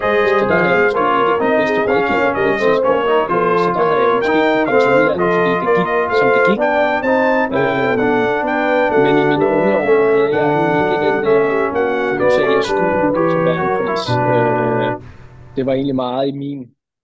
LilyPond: <<
  \new Staff \with { instrumentName = "trumpet" } { \time 4/4 \tempo 4 = 128 dis''4 f''4 cis''4 dis''4 | f''4 dis''4 cis''4 c''4 | cis''4 g''4 f''4 dis''4 | d''8 dis''8 f''4 g''4 a''4 |
g''4 fis''4 g''4 fis''4 | e''2 fis''2 | e''4 fis''4 d''4 b'4 | cis''2 b'2 | }
  \new Staff \with { instrumentName = "horn" } { \time 4/4 c''2~ c''8 ais'4 gis'8~ | gis'8 cis''8 ais'8 c''4 ais'8 a'4 | ais'2 c''4 a'4 | ais'4 c''4 d''4 c''4 |
ais'8 a'4. b'4 fis'4 | b'4 a'2.~ | a'8 g'8 fis'2 b'4~ | b'4 ais'4 fis'2 | }
  \new Staff \with { instrumentName = "trombone" } { \time 4/4 gis'2 f'4 dis'4 | cis'4. c'8 cis'8 dis'8 f'4~ | f'4 dis'4 c'4 f'4~ | f'2 d'4 dis'4 |
e'4 d'2.~ | d'4 cis'4 d'2 | cis'2 b8 cis'8 d'4 | g'4 fis'8 e'8 d'2 | }
  \new Staff \with { instrumentName = "tuba" } { \time 4/4 gis8 g8 f8 gis8 ais4 c'4 | cis'8 ais8 g8 a8 ais4 f4 | ais4 dis'4 a4 f4 | ais4 a4 b4 c'4 |
cis'4 d'4 b4 a4 | g4 a4 d8 e8 fis8 g8 | a4 ais4 b8 a8 g8 fis8 | e4 fis4 b,2 | }
>>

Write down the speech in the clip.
Så der havde jeg måske ikke den bedste rådgiver på det tidspunkt. Øh, så der havde jeg måske kunne komme til udlandet, fordi det gik, som det gik. Øh, men i mine unge år havde jeg ikke den der følelse af, at jeg skulle ud for hver en pris. Øh, det var egentlig meget i min...